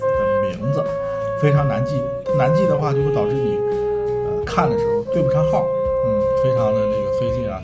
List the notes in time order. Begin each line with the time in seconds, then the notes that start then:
0.00 C5
0.60 C#5
2.25 C5
2.79 G#4
4.49 A#4
5.05 C5